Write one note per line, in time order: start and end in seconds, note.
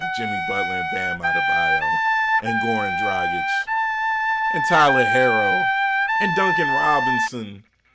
0.00 1.20 F#5
1.22 1.80 G5
1.80 2.41 A5
2.45 3.66 G5
3.66 4.87 A5
4.87 6.07 G5
6.07 7.28 A5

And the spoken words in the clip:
to Jimmy Butler and Bam Adebayo and Goran Dragic and Tyler Herro and Duncan Robinson